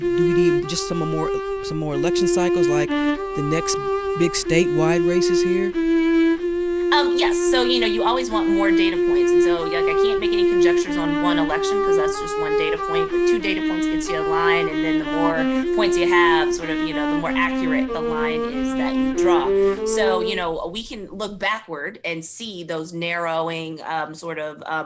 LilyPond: \new Staff \with { instrumentName = "viola" } { \time 4/4 \tempo 4 = 94 f'4 g'2 f'4~ | f'8 d'8 g'2 f'4~ | f'4 e'4 f'2~ | f'4 e'4 f'4 g'4 |
f'4 d'4 g'4 gis'4 | g'8 f'8 dis'4 g'4 dis'8 d'8 | c'8 f'4. dis'8 d'8 c'4 | ais4 c'4 f8 g8 a4 | }